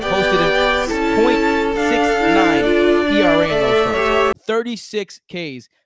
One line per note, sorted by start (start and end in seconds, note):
0.00 0.89 B3
0.00 0.86 G4
0.00 0.87 D5
0.00 0.88 G5
0.86 1.75 C#4
0.86 1.73 E4
0.86 3.05 A4
0.86 1.75 A5
1.75 3.49 D4
1.75 2.20 D4
1.75 2.62 F5
2.20 2.64 E4
2.62 3.06 F4
2.62 3.48 D5
3.06 3.49 D4
3.06 3.92 D5
3.48 4.33 A3
3.48 3.94 A4
3.48 4.33 E5
3.92 4.33 G4
3.92 4.33 C#5